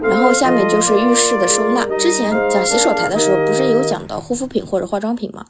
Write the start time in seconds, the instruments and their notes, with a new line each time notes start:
0.00 tuba A3, trombone C4, horn C5, trumpet F5
0.42 tuba F3, trombone F4, horn A4, trumpet D#5
0.85 tuba A#3, horn A#4, trumpet D5
1.46 tuba G#3
1.87 tuba G3, trombone D#4, trumpet D#5
2.30 tuba G#3, horn C5, trumpet F5
2.68 tuba A#3, trombone D4, horn A#4
2.91 horn G#4
3.11 tuba D#3, trombone A#3, horn G4, trumpet D#5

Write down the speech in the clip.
然后下面就是浴室的收纳。之前讲洗手台的时候，不是有讲到护肤品或者化妆品吗？